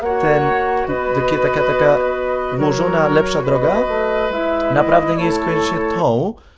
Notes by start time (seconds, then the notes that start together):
0.00 A#3 F#4 C#5 F#5
0.87 B3 B4 D#5
2.58 F#3 A#4 C#5
3.43 B3 B4 D#5
3.87 A3
4.29 G#3 E4 E5
4.74 D#5
5.17 A3 A4 C#5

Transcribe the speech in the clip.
ten, takie, taka, taka ułożona, lepsza droga naprawdę nie jest koniecznie tą,